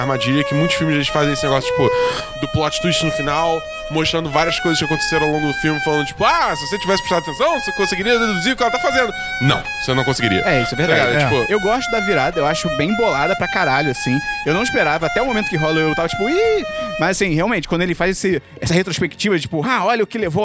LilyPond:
\new Staff \with { instrumentName = "violin" } { \time 4/4 \tempo 4 = 112 cis''2 dis''4 b'4 | dis''1 | e''8 fis''8 gis''4 g''4. gis''8 | ais''2 gis''4 fis''4 |
f''4 fis''4 gis''8 fis''8 f''4 | fis''4 gis''8 fis''8 f''4 dis''4 | f''4 g''4 gis''4 g''4 | f''8 g''16 gis''16 g''4 f''4 dis''4 | }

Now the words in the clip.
armadilha que muitos filmes eles fazem esse negócio, tipo, do plot twist no final, mostrando várias coisas que aconteceram ao longo do filme, falando, tipo, ah, se você tivesse prestado atenção, você conseguiria deduzir o que ela tá fazendo. Não, você não conseguiria. É, isso é Tá verdade. É. Tipo, Eu gosto da virada, eu acho bem bolada pra caralho, assim. Eu não esperava, até o momento que rola, eu tava tipo, ih! Mas assim, realmente, quando ele faz esse- essa retrospectiva, tipo, ah, olha o que levou